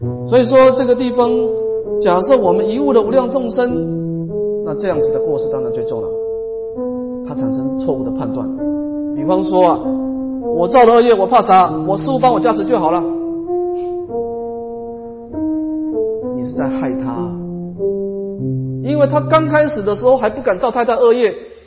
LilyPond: \new Staff \with { instrumentName = "tuba" } { \time 4/4 \tempo 4 = 98 b,4 b4 a4 gis4 | a8 gis8 fis4 e4 gis4 | a2. b4 | c'2 d'4 dis'4 |
c'4 ais2 dis4 | dis'4 e'4 f'4 ais4~ | ais4 dis'4 a8 b8 c'4 | f4 g4 c2 | }